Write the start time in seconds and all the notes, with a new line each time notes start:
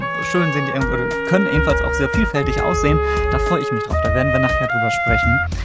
0.00 C#5
0.78 A#4
2.34 G#4
3.91 D#5
4.68 F5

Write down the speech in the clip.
schön sind die irgendwie, oder können jedenfalls auch sehr vielfältig aussehen. Da freue ich mich drauf. Da werden wir nachher drüber sprechen.